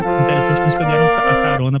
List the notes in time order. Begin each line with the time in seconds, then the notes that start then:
0.00 F3 F4 A4 F5
0.81 A#3 A#4 D5
1.22 C4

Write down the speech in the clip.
interessante que eles pegaram a carona